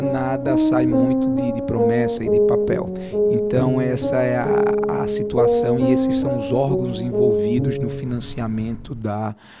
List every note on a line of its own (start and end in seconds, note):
0.00 0.44 C#4
0.45 0.89 D#4
0.91 1.35 C4
1.35 1.76 C#4
1.76 2.20 A#3
2.24 2.68 G#3
2.68 3.12 F#3
3.12 3.56 G#3
3.56 4.00 C#3
4.00 4.43 C#4
4.43 5.32 G#3
5.35 5.79 A#3
5.79 6.22 C4
6.22 6.66 C#4
6.67 7.11 F#3
7.11 7.56 G#3
7.57 8.02 C#3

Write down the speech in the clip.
nada sai muito de, de promessa e de papel. Então, essa é a, a situação e esses são os órgãos envolvidos no financiamento da